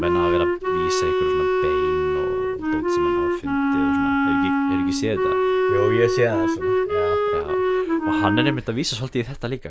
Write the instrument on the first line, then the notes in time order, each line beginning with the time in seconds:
clarinet
0.00 F4
0.61 F#4
2.58 D#4
2.81 F4
3.43 C#4
5.12 F#4
6.28 E4
6.57 F#4
6.86 G#4
7.44 F#4
7.85 E4
7.98 D#4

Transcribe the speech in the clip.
menn hafa verið að vísa ykkur svona bein og, og dót sem menn hafa fundið og svona, hefur ekki, hefur ekki séð þetta? Jú, ég sé það svona, já, Já, og hann er nefnt að vísa svolítið í þetta líka,